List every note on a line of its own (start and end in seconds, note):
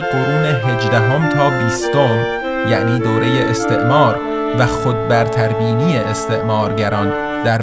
0.00 0.59 F4
0.00 0.61 A4
0.00 1.19 C5
0.00 0.60 F5
0.61 1.21 E4
0.61 1.19 G4
0.61 1.20 G5
1.19 1.48 D4
1.19 2.39 F4
1.19 1.79 F5
1.19 1.80 A5
1.48 1.78 C4
1.80 2.42 A#3
1.80 2.40 D5
1.80 3.00 G5
2.40 2.99 C4
2.40 3.90 E4
2.40 2.71 C5
2.71 2.98 A#4
2.98 3.59 C#4
2.98 7.48 A4
2.98 3.58 A5
3.58 4.21 D4
3.58 4.18 F5
3.90 4.78 D4
4.21 6.91 A3
4.21 6.91 E5
4.78 6.88 C#4
6.90 7.49 D3
6.90 7.49 D4
6.90 7.49 F#5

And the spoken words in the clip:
قرون هجدهم تا بیستم یعنی دوره استعمار و خودبرتربینی استعمارگران در